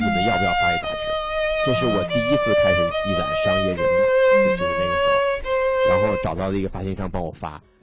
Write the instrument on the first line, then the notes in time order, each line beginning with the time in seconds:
violin
0.00 F5
0.82 D#5
2.09 D5
2.90 D#5
3.76 C5
4.57 C#5
5.44 C5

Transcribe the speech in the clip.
你们要不要发这杂志。这是我第一次开始积攒商业人脉，嗯。就就是那个时候，然后找到了一个发行商帮我发，